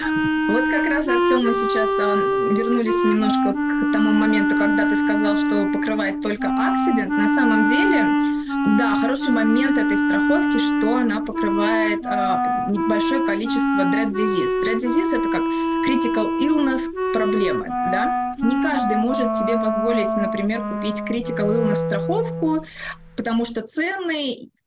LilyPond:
\new Staff \with { instrumentName = "clarinet" } { \time 4/4 \tempo 4 = 85 dis'4. f'8 g'2 | f'8 c'8 d'2.~ | d'4 c'4 d'2 | cis'4 d'2. |
e'4 b4 e'4 cis'4 | fis'4 e'2. | fis'4 b4 cis'8 b8 a4~ | a4 gis4 e2 | }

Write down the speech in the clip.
Вот как раз, Артем, мы сейчас а, вернулись немножко к тому моменту, когда ты сказал, что покрывает только акцидент. На самом деле, да, хороший момент этой страховки, что она покрывает а, небольшое количество dread disease. Dread disease– это как critical illness, проблемы, да. Не каждый может себе позволить, например, купить critical illness страховку, потому что цены,